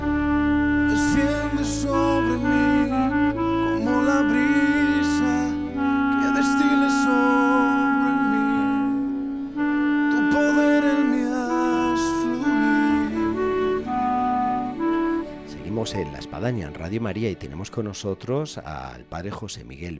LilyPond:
\new Staff \with { instrumentName = "clarinet" } { \time 4/4 \tempo 4 = 126 d'1 | e'4 d'4 c'8 d'8 e'4 | d'1 | cis'1~ |
cis'1 | d'1 | e'2 d'4. e'8 | fis'4 b2 e'4 | }